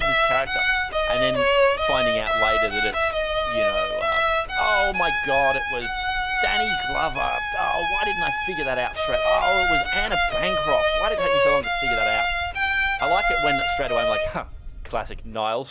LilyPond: \new Staff \with { instrumentName = "violin" } { \time 4/4 \tempo 4 = 134 e''4 fis''4 dis''4 cis''4 | dis''4 e''4 fis''8 e''8 dis''4~ | dis''4 e''4 fis''4 gis''4~ | gis''4 fis''2. |
gis''1 | dis''4 f''4 fis''8 f''8 dis''4~ | dis''4 cis''4 f''2 | g''4 f''2 dis''4 | }